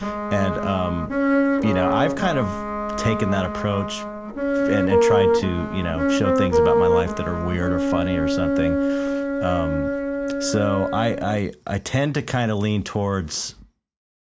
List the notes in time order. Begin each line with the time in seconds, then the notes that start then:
0.00 G#3
1.08 C#4
1.62 C#3
2.18 G#3
4.35 C#4
4.89 A#3
5.40 G#3
5.94 C#4
6.22 C4
6.50 A#3
7.03 G#3
7.58 C#4